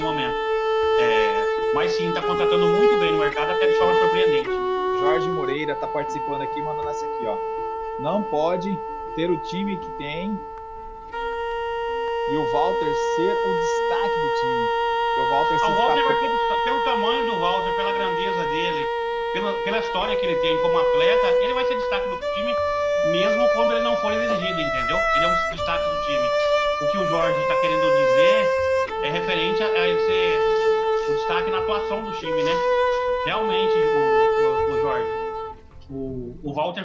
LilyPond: \new Staff \with { instrumentName = "violin" } { \time 4/4 \tempo 4 = 54 a'2 gis'4 a'4 | fis'4 a'2.~ | a'2 ais'2~ | ais'1~ |
ais'2 b'2 | d''2 e''4 d''4~ | d''8 c''4. a'2~ | a'4 b'4 a'2 | }